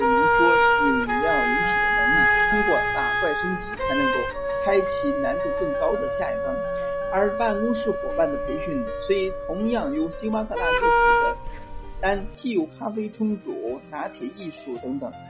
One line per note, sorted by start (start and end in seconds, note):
0.00 1.07 A#4
1.07 3.77 G#4
3.79 4.33 C5
4.33 10.55 C#5
10.55 10.81 B4
10.81 11.35 A#4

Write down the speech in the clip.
浓缩饮料饮品的能力，通过打怪升级才能够开启难度更高的下一关。而办公室伙伴的培训虽同样由星巴克大学负责，但既有咖啡冲煮、拿铁艺术等等